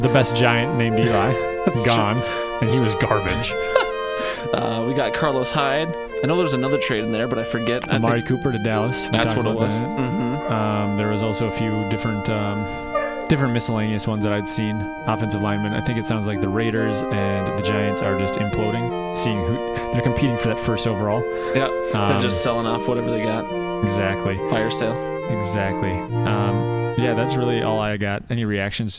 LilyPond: <<
  \new Staff \with { instrumentName = "violin" } { \time 4/4 \tempo 4 = 69 ais'4 c''4 d''4 dis''4 | f''8 dis''8 d''2 c''4 | d''4 g''2 f''4~ | f''1~ |
f''16 g''2. dis''8.~ | dis''16 f''4. dis''8 d''4.~ d''16~ | d''16 c''4 d''8. dis''4 d''4 | c''2 ais'2 | }
  \new Staff \with { instrumentName = "flute" } { \time 4/4 f'2 ais'2 | c''4 ais'2 c''4 | ais'1~ | ais'1~ |
ais'2.~ ais'16 c''8.~ | c''4~ c''16 ais'8 a'8 ais'4.~ ais'16~ | ais'16 c''4 ais'2~ ais'8.~ | ais'4 a'4 f'4 g'4 | }
  \new Staff \with { instrumentName = "saxophone" } { \time 4/4 d'4 f'2 g'4 | f'1~ | f'2 dis'4 d'4~ | d'1~ |
d'16 dis'2~ dis'8 f'8 g'8.~ | g'16 c'4 f'2~ f'8.~ | f'2 dis'4 f'4 | g'4 f'8 dis'8 d'4 dis'4 | }
  \new Staff \with { instrumentName = "tuba" } { \time 4/4 ais4 a4 ais4 a8 g8 | a4 ais2 a4 | ais4 dis8 f8 g8 dis8 ais4~ | ais1~ |
ais16 dis'4 dis4 dis'8 d'8 c'8 ais16~ | ais16 a8 g8 f4 ais4.~ ais16~ | ais16 a4.~ a16 g4 f4 | dis4 f4 ais,4 dis4 | }
>>